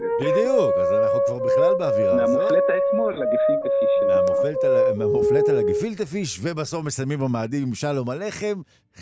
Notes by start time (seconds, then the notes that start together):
0.00 A#4
0.22 C5
0.44 C#5
1.37 C5
1.79 C#5
3.16 D#5
3.61 C#5
4.52 C5
4.96 G#4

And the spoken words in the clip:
בדיוק, אז אנחנו כבר בכלל באווירה הזאת. מהמופלטה אתמול לגפילטה פיש. מהמופלטה לגפילטה פיש, ובסוף מסיימים במאדים עם שלום הלחם.